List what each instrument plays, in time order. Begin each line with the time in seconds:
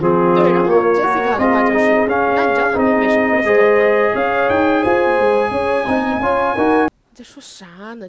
0.00 tuba F3, trombone C4, horn F4, trumpet G#4
0.66 tuba A#3, trombone A#3, trumpet C#5
1.02 trombone F#4, horn A#4
1.38 tuba C4, trombone F4, horn G#4, trumpet D#5
1.73 trombone D#4
2.06 tuba C#4, trombone C#4, trumpet F5
2.73 tuba C4, trombone D#4, trumpet D#5
3.43 tuba G#3, trombone G#4, horn C5
4.12 tuba C#4, horn C#5, trumpet F5
4.49 tuba D#4, trumpet G5
4.81 tuba F4, horn C5, trumpet G#5
5.19 tuba G#3
5.51 tuba C#4, horn C#5
5.86 tuba C4, trombone D#4, horn D#5
6.19 tuba C#4, trombone F4, horn C#5
6.54 tuba D#4, trombone F#4, horn A#4